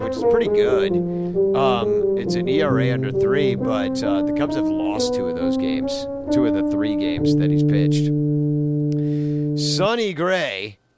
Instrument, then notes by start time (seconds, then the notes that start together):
tuba
0.00 C4
0.21 A#3
0.45 G#3
0.68 G3
0.89 F3
1.34 G3
1.79 G#3
1.99 G3
2.25 F3
2.45 G3
2.68 C3
3.12 G3
3.59 C4
4.02 D4
4.47 D#4
4.96 B3
5.39 C4
5.81 C#4
6.27 D4
7.17 D3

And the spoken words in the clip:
which is pretty good. Um, it's an ERA under three, but uh, the Cubs have lost two of those games, two of the three games that he's pitched. Sonny Gray,